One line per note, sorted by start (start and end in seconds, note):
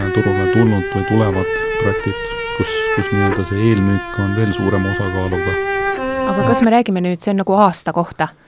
0.01 0.66 F#4
0.66 1.33 G4
1.34 2.00 A4
2.00 2.66 A#4
2.66 2.98 A4
2.98 3.32 G4
3.33 5.32 F4
5.32 5.96 G4
5.96 6.63 C4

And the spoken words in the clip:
turule tulnud või tulevad projektid, kus, kus nii-öelda see eelmüük on veel suurema osakaaluga. aga kas me räägime nüüd, see on nagu aasta kohta?